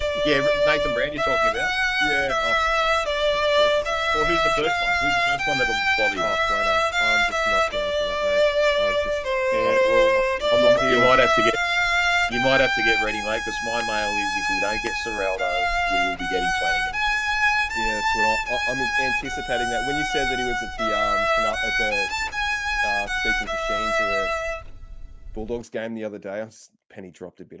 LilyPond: \new Staff \with { instrumentName = "violin" } { \time 4/4 \tempo 4 = 78 d''4. e''8 fis''4 e''4 | d''4 e''4 f''4 g''4 | e''4 f''8 e''8 d''2 | c''4. d''8 e''4 f''4 |
g''4 gis''2. | f''4 fis''4 gis''4 a''4 | gis''4 fis''2 e''4 | fis''8 gis''16 a''16 gis''4 fis''8 e''4. | }